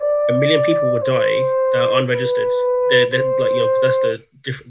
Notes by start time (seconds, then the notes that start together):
0.00 D5
1.01 C5
2.11 B4
3.10 C5